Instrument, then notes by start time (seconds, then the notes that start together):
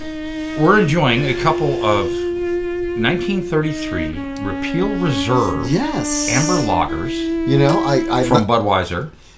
viola
0.00 D#4
1.05 F4
3.61 D#4
4.14 C#4
5.84 D4
6.87 E4